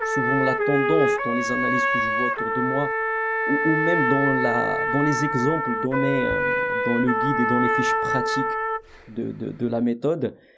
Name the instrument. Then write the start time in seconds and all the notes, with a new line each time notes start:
trumpet
0.00 A4
0.59 G#4
1.18 C#5
2.36 A4
5.91 B4
7.06 A4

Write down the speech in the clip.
souvent la tendance dans les analyses que je vois autour de moi, ou, même dans, la, dans les exemples donnés euh, dans le guide et dans les fiches pratiques de, de, la méthode,